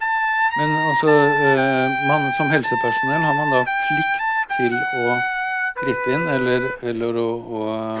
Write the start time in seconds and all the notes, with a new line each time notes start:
0.00 A5
0.51 A#5
1.06 A5
1.56 G5
2.63 A5
3.66 G5
4.19 A5
4.49 G5
4.71 F#5
5.76 B4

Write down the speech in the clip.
Men altså, eh, man, som helsepersonell har man da plikt til å gripe inn eller, eller å, å